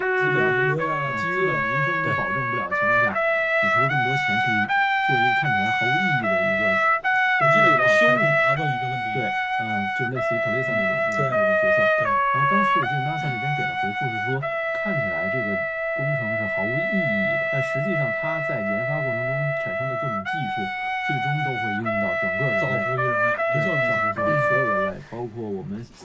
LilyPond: \new Staff \with { instrumentName = "trumpet" } { \time 4/4 \tempo 4 = 77 fis'4 cis''2~ cis''8 d''8 | e''4 fis''4 g''4 fis''4 | e''4 fis''8 e''8 dis''8 e''8 fis''4~ | fis''4 e''4. dis''4 cis''8~ |
cis''8 fis''2 e''4.~ | e''1~ | e''2 fis''2 | e''4. d''8 e''4 d''4 | }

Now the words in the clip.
基本民生啊呃饥饿基本民生都保证不了的情况下，你投入这么多钱去做一个看起来毫无意义的一个登我记得有月要开工修女吧问了一个问题，对，呃，就是类似于特蕾莎那种那种那种角色。对然后当时我记得 NASA 那边给的回复是说，看起来这个工程是毫无意义的，但实际上它在研发过程中产生的各种技术，最终都会应用到整个人类。造福于人类，没错没错，对造福所所有人类，包括我们。